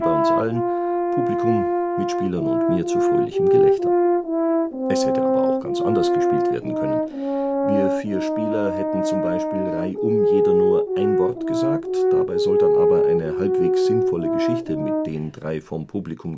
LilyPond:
\new Staff \with { instrumentName = "horn" } { \time 4/4 \tempo 4 = 127 e'4 f'2.~ | f'4 e'4 f'4 g'4 | f'4 e'4 c'2 | f'2 dis'4 cis'4~ |
cis'4 dis'2.~ | dis'4 gis'2 fis'4 | e'4 fis'4 gis'2 | fis'2 e'4 dis'4 | }